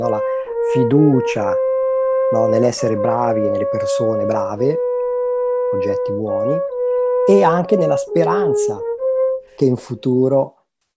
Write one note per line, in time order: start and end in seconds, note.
0.00 0.45 C5
0.46 0.91 A#4
0.91 1.12 G#4
1.12 1.35 A#4
1.37 2.74 C5
2.76 2.96 C#5
2.96 3.17 C5
3.17 4.53 C#5
4.56 6.25 B4
6.25 6.69 C#5
6.69 7.60 B4
7.60 8.06 C#5
8.07 8.75 G#4
8.76 8.98 A#4
8.98 9.43 C5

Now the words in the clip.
no? la fiducia no? nell'essere bravi e nelle persone brave, oggetti buoni, e anche nella speranza che in futuro